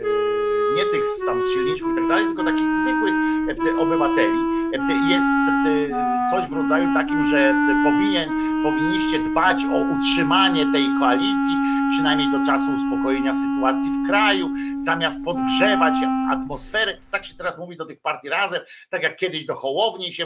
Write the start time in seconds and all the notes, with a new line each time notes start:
0.00 G#4
1.17 F#4
1.79 E4
2.34 D#4
3.56 E4
4.74 C#4
5.87 B3
6.49 C#4
7.05 D4
8.24 D#4
9.43 C#4
15.30 C4